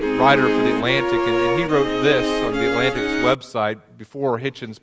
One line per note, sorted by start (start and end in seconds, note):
0.00 0.84 G#3
0.00 0.83 C4
0.00 0.85 D#4
0.00 0.83 G#4
0.83 1.69 A#3
0.83 1.66 F4
0.83 1.69 A#4
0.83 1.68 C#5
1.68 2.50 C4
1.68 2.51 D#4
1.68 3.35 G#4
1.68 2.52 D#5
2.50 3.34 C#4
2.50 2.93 C#4
2.50 2.94 F5
2.94 3.35 D#4
2.94 3.35 F#5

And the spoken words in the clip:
writer for The Atlantic, and, and he wrote this on The Atlantic's website before Hitchens